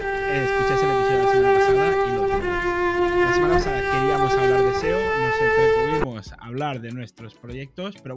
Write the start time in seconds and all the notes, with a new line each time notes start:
0.00 G4
2.41 F4
3.62 G4
4.81 A4